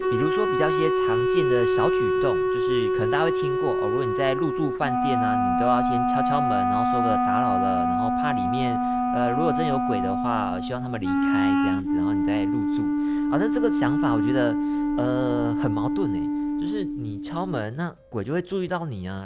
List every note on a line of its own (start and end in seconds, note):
0.00 4.79 F#4
4.81 11.01 B3
11.01 11.81 C#4
11.81 17.61 D4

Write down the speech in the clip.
比如说比较一些常见的小举动，就是可能大家会听过哦。如果你在入住饭店啊，你都要先敲敲门，然后说个打扰了，然后怕里面呃如果真有鬼的话，希望他们离开这样子，然后你再入住。好的，这个想法我觉得呃很矛盾诶，就是你敲门，那鬼就会注意到你啊。